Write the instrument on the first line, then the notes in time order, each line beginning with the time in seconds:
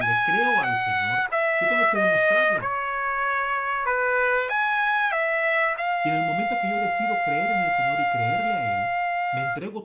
trumpet
0.00 G#5
0.63 F#5
1.31 E5
1.94 D#5
2.61 C#5
3.86 B4
4.49 G#5
5.11 E5
5.77 F5